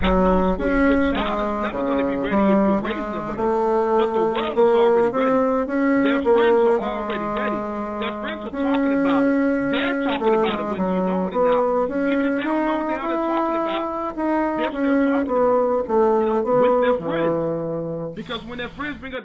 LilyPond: \new Staff \with { instrumentName = "bassoon" } { \time 4/4 \tempo 4 = 106 fis4 cis'4 gis4 cis4 | g4 gis4 a2 | ais4 c'4 cis'4 ais4 | gis2. cis'4~ |
cis'2 a8 gis8 fis4 | b4 cis'4 dis'4 e'4~ | e'4 dis'4 cis'4 b4 | a4 b4 e2 | }